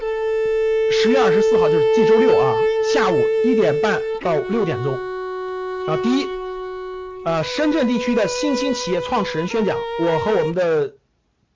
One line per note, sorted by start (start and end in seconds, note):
0.00 4.21 A4
4.22 7.38 F#4
7.39 9.48 B4
9.48 10.54 A#4